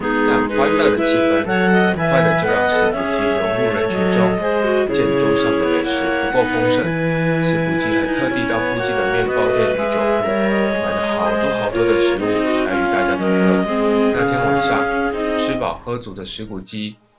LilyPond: <<
  \new Staff \with { instrumentName = "clarinet" } { \time 4/4 \tempo 4 = 123 gis'4 b'4 e''4 fis''4 | gis''4 fis''4 e''2 | dis''2 cis''2 | fis''2 gis''2~ |
gis''2 fis''4 dis''4 | e''4. dis''2~ dis''8 | cis''4 dis''4 f''4 dis''4~ | dis''4 f''2 dis''4 | }
  \new Staff \with { instrumentName = "clarinet" } { \time 4/4 dis'4 gis'4 b'4 cis''8 dis''8 | e''4 dis''4 cis''2~ | cis''4 c''4 gis'2 | cis''4 b'2.~ |
b'4 cis''2 b'4~ | b'4 cis''2 c''4 | ais'4 gis'8 fis'8 f'4 ais'4 | gis'1 | }
  \new Staff \with { instrumentName = "viola" } { \time 4/4 b4 dis'4 e'4 a'4 | b'4. a'8 gis'4 a'4~ | a'4 gis'8 fis'8 e'2~ | e'4 dis'4 e'2~ |
e'2 fis'2 | gis'4 ais'4 gis'2 | f'4 dis'4 cis'2 | c'4 cis'2 dis'4 | }
  \new Staff \with { instrumentName = "cello" } { \time 4/4 gis2. fis4 | e4 b4 cis'4 a4 | fis4 gis4 cis4 cis'8 b8 | ais4 b4 e2 |
e'8 dis'8 cis'8 b8 ais4 b8 a8 | gis4 g4 gis2 | ais4 c'4 cis'4 fis4 | gis4 cis4 cis'4 c'4 | }
>>